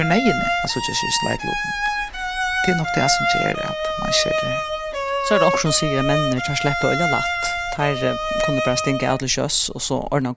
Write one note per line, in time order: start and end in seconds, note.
0.00 0.68 F5
0.68 1.38 A#5
1.39 2.10 G#5
2.13 2.83 F#5
2.83 3.53 F5
3.53 4.93 D#5
4.93 5.64 C#5
5.65 6.36 D#5
6.37 7.78 F5
7.78 9.20 D#5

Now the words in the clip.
for nøyene, altså ikke ikke leiklot Det er nok det som gjør at man kjører. Så er det også som sier at mennene tar slippe olje latt. Tar kunne bare stinke av til kjøs, og så ordner